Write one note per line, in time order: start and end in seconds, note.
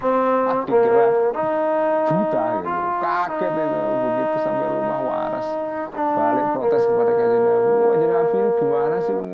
0.01 0.67 C4
0.69 1.34 A#3
1.34 2.64 D#4
2.64 3.27 F4
3.27 5.91 D#4
5.95 6.60 D4
6.60 9.23 A#3